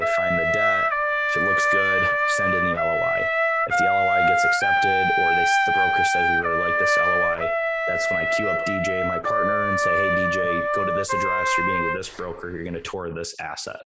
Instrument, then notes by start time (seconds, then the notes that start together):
trumpet
0.00 E5
0.90 D5
2.76 E5
3.70 F5
4.61 G5
6.43 D5
7.39 E5
9.23 D5
11.08 C5